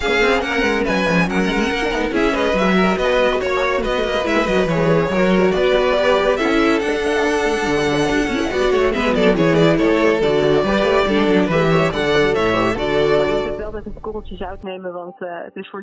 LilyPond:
<<
  \new Staff \with { instrumentName = "violin" } { \time 4/4 \tempo 4 = 141 f''4 fis''4 gis''4 fis''4~ | fis''4 e''8 dis''8 e''4 dis''4 | cis''4 dis''4 e''8 dis''8 cis''4~ | cis''4 d''2 e''4 |
fis''1~ | fis''4 e''8 d''8 cis''8 d''8 cis''4 | d''2. e''4 | fis''4 e''4 d''2 | }
  \new Staff \with { instrumentName = "violin" } { \time 4/4 gis'4 ais'4 b'4 ais'4~ | ais'4 gis'8 b'4 ais'8 b'4 | cis''4 b'2. | ais'4 b'2 a'4~ |
a'1 | d''8 cis''8 b'8 a'8 gis'4 a'4~ | a'4 b'4 a'4 b'8 cis''8 | d''4 cis''4 a'2 | }
  \new Staff \with { instrumentName = "viola" } { \time 4/4 cis'1~ | cis'8 dis'8 e'8 gis'8 fis'2~ | fis'2 e'8 fis'8 gis'4 | fis'2 g'4 e'4 |
d'2.~ d'8 e'8 | fis'4 b4 e'2 | fis'4 g'4 d'4 g'4 | a'4. g'8 fis'2 | }
  \new Staff \with { instrumentName = "cello" } { \time 4/4 cis'8 c'8 ais8 gis8 fis8 f8 fis8 gis8 | ais8 b8 cis'4 fis4 b4 | ais4 b8 ais8 gis8 fis8 e4 | fis4 b2 cis'4 |
d'2 d4 d'8 cis'8 | b8 a8 gis8 fis8 e4 a4 | d4 g8 a8 g8 fis8 e4 | d4 a,4 d2 | }
>>